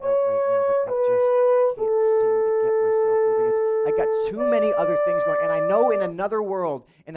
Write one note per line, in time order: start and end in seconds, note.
0.00 0.87 C#5
0.87 1.74 B4
1.77 4.36 A4
4.36 6.10 D5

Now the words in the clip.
out right now, but I just can't seem to get myself moving. It's I got too many other things going, and I know in another world, in